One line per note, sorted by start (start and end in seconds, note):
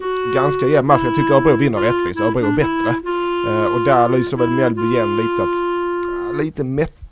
0.00 0.85 F#4
0.86 1.72 E4
1.72 2.13 F4
2.13 2.34 E4
2.39 2.58 D4
2.58 3.01 E4
3.02 4.32 F4
4.33 4.74 E4
4.74 6.46 F4